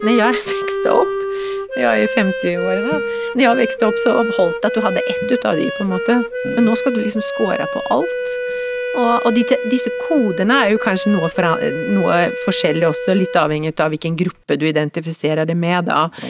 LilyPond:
\new Staff \with { instrumentName = "clarinet" } { \time 4/4 \tempo 4 = 143 gis'4 g'2. | c''2 ais'2 | c''4 ais'2 b'4~ | b'4 cis''4 ais'4 b'4~ |
b'4 cis''2 b'4~ | b'1~ | b'4 ais'8 b'8 cis''4 b'4~ | b'1 | }